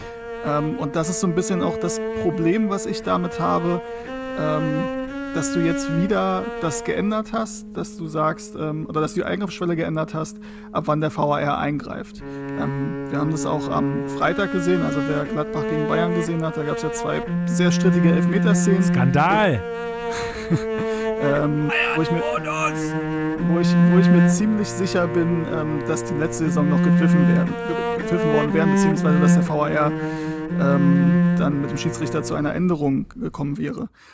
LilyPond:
\new Staff \with { instrumentName = "cello" } { \time 4/4 \tempo 4 = 59 ais4 a2 ais4 | c'4 cis'4 ais4 gis4~ | gis1 | cis2 cis'4 a4 |
ais4 f2 ais4 | a4 ais4 dis4 f4 | ais,2 f4 ais8 a8 | g8 f8 dis4 f4 ais,4 | }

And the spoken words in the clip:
Ähm, und das ist so ein bisschen auch das Problem, was ich damit habe ähm, dass du jetzt wieder das geändert hast, dass du sagst, ähm, oder dass du die Eingriffsschwelle geändert hast, ab wann der VAR eingreift. Ähm, wir haben das auch am Freitag gesehen, also wer Gladbach gegen Bayern gesehen hat, da gab es ja zwei sehr strittige Elfmeterszenen. Skandal! ähm, wo ich mir wo ich, wo ich mir ziemlich sicher bin, ähm, dass die letzte Saison noch gepfiffen werden, gepfiffen worden wären, beziehungsweise dass der VAR ähm, dann mit dem Schiedsrichter zu einer Änderung gekommen wäre.